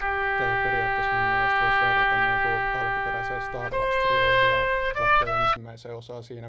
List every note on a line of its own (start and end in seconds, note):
0.00 3.71 G4
3.71 4.94 C5
4.94 5.25 D5
5.25 5.56 E5